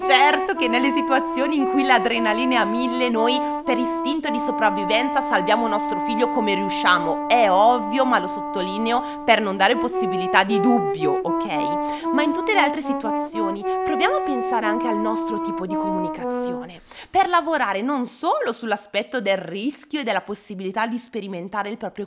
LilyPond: \new Staff \with { instrumentName = "saxophone" } { \time 4/4 \tempo 4 = 115 fis'4 e'2 fis'4 | e'2 d'4 e'4 | d'1~ | d'1~ |
d'2~ d'8 e'8 fis'4 | g'4 fis'8 e'8 d'4 e'4 | d'8 cis'8 d'8 e'8 fis'2 | e'2 dis'4 b4 | }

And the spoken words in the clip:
Certo che nelle situazioni in cui l'adrenalina è a mille noi per istinto di sopravvivenza salviamo nostro figlio come riusciamo, è ovvio ma lo sottolineo per non dare possibilità di dubbio, ok? Ma in tutte le altre situazioni proviamo a pensare anche al nostro tipo di comunicazione per lavorare lavorare non solo sull'aspetto del rischio e della possibilità di sperimentare il proprio